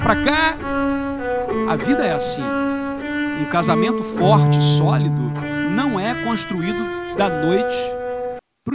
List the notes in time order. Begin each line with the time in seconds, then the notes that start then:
0.00 D4
0.61 C#4
1.18 B3
1.51 A3
1.81 B3
2.39 C#4
3.00 D4
3.59 A3
4.20 D3
5.41 D4
6.02 E4
6.57 F4
7.19 B3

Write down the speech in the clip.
para cá. A vida é assim. Um casamento forte, sólido, não é construído da noite para